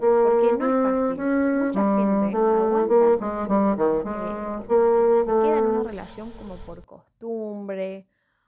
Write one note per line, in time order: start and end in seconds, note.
0.00 0.58 A#3
0.58 1.16 C4
1.16 1.73 C#4
1.73 2.31 G3
2.31 2.88 A3
2.88 3.17 A#3
3.20 3.47 G#3
3.47 3.77 G3
3.77 4.04 D#3
4.04 4.62 G#3
4.68 5.25 A#3
5.25 5.84 A3